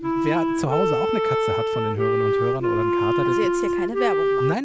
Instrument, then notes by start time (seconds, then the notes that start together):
clarinet
0.00 E4
0.67 A4
1.96 G4
2.59 F4
3.91 G4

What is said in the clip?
wer zu Hause auch eine Katze hat von den Hörerinnen und Hörern oder einen Kater, der. Also jetzt hier keine Werbung machen. Nein,